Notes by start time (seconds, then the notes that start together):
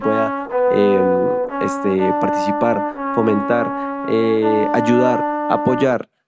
0.00 C#4
0.51 B3
1.48 C#4
1.98 D4
2.94 C#4
4.41 D4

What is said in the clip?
pueda em, este, participar, fomentar, eh, ayudar, apoyar